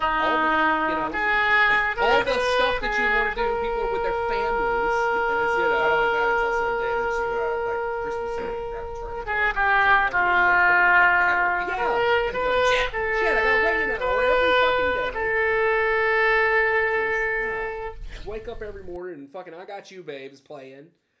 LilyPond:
\new Staff \with { instrumentName = "oboe" } { \time 4/4 \tempo 4 = 107 dis'2 gis'4. ais'8 | b'4 gis'4 ais'2~ | ais'1~ | ais'1~ |
ais'8 gis'8 g'4 f'2~ | f'4 ais'4 b'4 a'4~ | a'4 b'2 a'4~ | a'1 | }